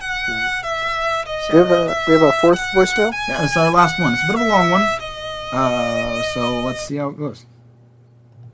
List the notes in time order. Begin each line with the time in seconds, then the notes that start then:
0.00 F#5
0.62 E5
1.26 D#5
1.88 E5
2.52 F#5
3.11 G#5
3.77 F#5
4.36 E5
4.99 D#5